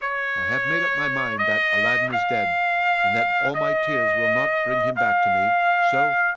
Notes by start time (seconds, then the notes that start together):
0.01 C#5
1.38 D#5
2.12 F5
3.54 D#5
4.96 F5